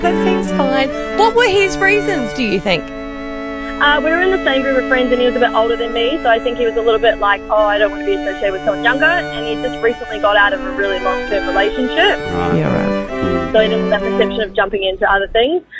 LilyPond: <<
  \new Staff \with { instrumentName = "violin" } { \time 4/4 \tempo 4 = 133 a'4 d''4 e''4 fis''4~ | fis''2 e''2~ | e''1~ | e''1~ |
e''8. fis''2.~ fis''16~ | fis''1 | g''2 fis''2 | d''4 e''4 d''2 | }
  \new Staff \with { instrumentName = "violin" } { \time 4/4 e'4 a'2.~ | a'1~ | a'1~ | a'1~ |
a'1~ | a'1 | b'4 a'2. | b'4 g'4 a'4 g'4 | }
  \new Staff \with { instrumentName = "viola" } { \time 4/4 cis'4 d'4. cis'8 d'4~ | d'2 cis'2~ | cis'1~ | cis'1~ |
cis'8. d'2.~ d'16~ | d'1~ | d'4 e'4 d'2~ | d'4 c'2 b4 | }
  \new Staff \with { instrumentName = "cello" } { \time 4/4 g4 fis8 d8 a4 d4~ | d2 a2~ | a1~ | a1~ |
a8. d'2 d4~ d16~ | d2 d'4 c'4 | b4 cis'4 d'4 d4 | g4 c'4 fis4 g4 | }
>>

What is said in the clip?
that seems fine." What were his reasons? Do you think? Uh, we were in the same group of friends, and he was a bit older than me, so I think he was a little bit like, "Oh, I don't want to be associated with someone younger." And he just recently got out of a really long-term relationship, Right. Yeah, right. so he didn't want that perception of jumping into other things.